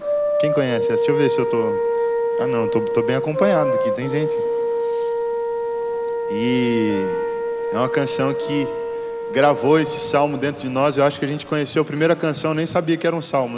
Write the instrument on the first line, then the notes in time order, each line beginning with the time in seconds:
horn
0.00 D5
0.66 A#4
3.32 C5
4.01 A#4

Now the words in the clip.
Quem conhece essa? Deixa eu ver se eu tô. Ah, não, tô, tô bem acompanhado aqui. Tem gente. E é uma canção que gravou esse salmo dentro de nós. Eu acho que a gente conheceu a primeira canção, nem sabia que era um salmo,